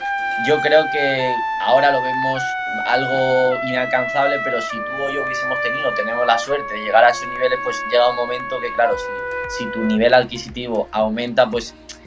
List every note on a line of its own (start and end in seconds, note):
0.00 1.18 G5
1.18 2.35 A5
2.35 3.51 F#5
3.51 4.69 E5
4.69 6.45 D5
6.47 8.82 C#5
8.83 10.01 B4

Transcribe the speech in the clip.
yo creo que ahora lo vemos algo inalcanzable, pero si tú o yo hubiésemos tenido, tenemos la suerte de llegar a esos niveles, pues llega un momento que, claro, si, si tu nivel adquisitivo aumenta, pues